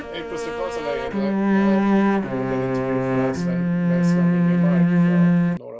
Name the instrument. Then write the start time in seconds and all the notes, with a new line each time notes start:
cello
0.00 A#3
1.12 G3
2.23 C3
3.35 F3